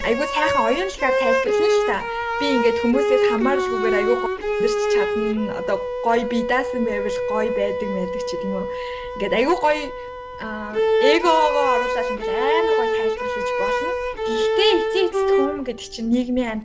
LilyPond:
\new Staff \with { instrumentName = "violin" } { \time 4/4 \tempo 4 = 123 cis''2 c''4 gis'4 | ais'2 gis'4 fis'4~ | fis'4 gis'2 b'4~ | b'1~ |
b'1~ | b'2 a'4 b'4~ | b'4 a'2 b'4~ | b'4 a'2 g'4 | }